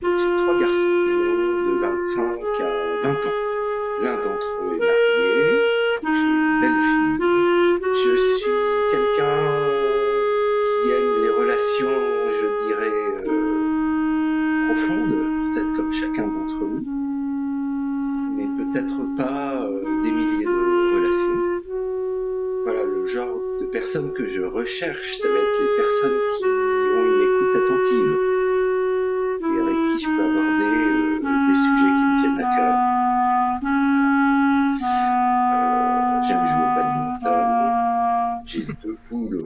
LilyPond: \new Staff \with { instrumentName = "clarinet" } { \time 4/4 \tempo 4 = 50 f'2 gis'2 | ais'4 dis'4 f'8 fis'8 gis'4~ | gis'2. dis'4~ | dis'2 cis'2~ |
cis'8 dis'8 f'4 fis'2~ | fis'4 gis'4 fis'2~ | fis'8 e'8 dis'4 cis'4 b4 | cis'4 b2 ais4 | }